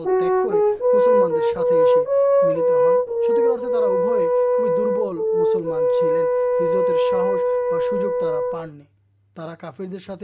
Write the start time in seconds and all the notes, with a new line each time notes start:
0.04 F#4
0.49 G#4
0.80 B4
1.29 A#4
1.56 B4
2.05 C#5
2.55 B4
3.07 A#4
3.57 B4
5.15 A4
5.63 B4